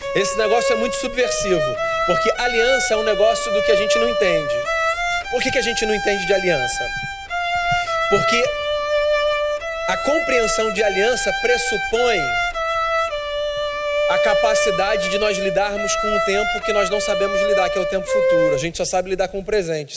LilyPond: \new Staff \with { instrumentName = "violin" } { \time 4/4 \tempo 4 = 103 cis''2 dis''4 e''4 | fis''4 d''2. | e''8 f''8 g''2.~ | g''8 f''4 e''4 d''4.~ |
d''8 e''2 g''4.~ | g''8 f''4 e''4 d''4.~ | d''2. e''4 | f''8 e''8 d''2 c''4 | }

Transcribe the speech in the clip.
Esse negócio é muito subversivo, porque aliança é um negócio do que a gente não entende. Por que, que a gente não entende de aliança? Porque a compreensão de aliança pressupõe a capacidade de nós lidarmos com o tempo que nós não sabemos lidar, que é o tempo futuro. A gente só sabe lidar com o presente,